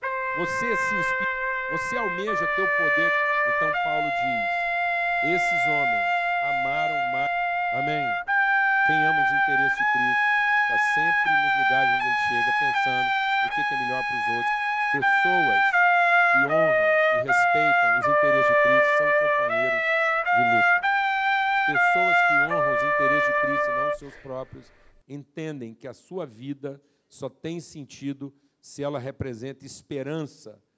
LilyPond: \new Staff \with { instrumentName = "trumpet" } { \time 4/4 \tempo 4 = 80 c''2. d''4~ | d''4 f''2.~ | f''2. g''4~ | g''4 gis''2 g''4 |
gis''4 g''4 gis''2 | g''4 f''4 dis''4 f''4 | d''2 e''4 f''8. g''16~ | g''4 f''4 d''2 | }